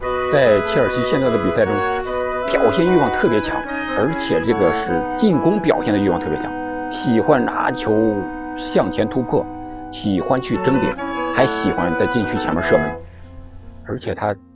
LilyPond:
<<
  \new Staff \with { instrumentName = "flute" } { \time 4/4 \tempo 4 = 148 dis''4 e''4 dis''4 e''4 | fis''4 dis''4 e''4 fis''4 | gis''2. fis''4~ | fis''4 gis''4 fis''2~ |
fis''1~ | fis''1~ | fis''2 a''4 gis''4 | fis''2. e''4 | }
  \new Staff \with { instrumentName = "oboe" } { \time 4/4 b'1 | cis''4 b'2.~ | b'4 dis''4 gis'4 cis''4 | b'1~ |
b'1~ | b'1~ | b'2 a'8 b'8 cis''4~ | cis''4 b'4. a'8 gis'4 | }
  \new Staff \with { instrumentName = "clarinet" } { \time 4/4 fis'4 gis'4 fis'4 gis'4 | fis'2 gis'4 fis'4 | e'4 dis'4 e'2 | dis'4 e'4 dis'2~ |
dis'1~ | dis'1~ | dis'4 fis'2 e'4~ | e'2 dis'4 b4 | }
  \new Staff \with { instrumentName = "bassoon" } { \time 4/4 b4 gis8 a8 b4 e4 | ais4 b4 cis'4 dis'4 | e'8 dis'8 cis'8 c'8 cis'8 b8 a4 | b4 e4 b2~ |
b1~ | b1~ | b2 fis4 cis'8 b8 | a4 b4 b,4 e4 | }
>>